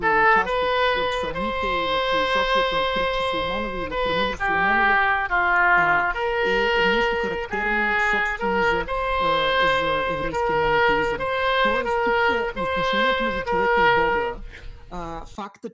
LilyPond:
\new Staff \with { instrumentName = "oboe" } { \time 4/4 \tempo 4 = 134 a'4 b'2 c''4~ | c''1~ | c''8. b'4 g'2 f'16~ | f'4.~ f'16 ais'2~ ais'16~ |
ais'8. gis'2 ais'4 c''16~ | c''2. ais'4~ | ais'4 c''4. ais'4. | c''2 ais'2 | }